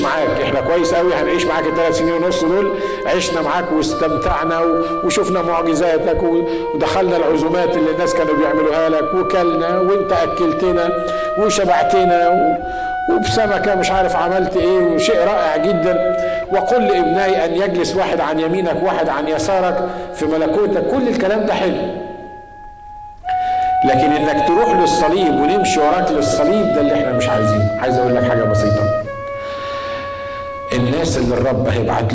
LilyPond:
\new Staff \with { instrumentName = "flute" } { \time 4/4 \tempo 4 = 62 c''1 | d''2 ais'2 | c''4 d''2 dis''4 | f''4 fis''2 dis''4 |
e''4 fis''4 gis''2~ | gis''1 | fis''4 gis''4 fis''4 e''4 | dis''8 e''16 fis''16 dis''4 cis''2 | }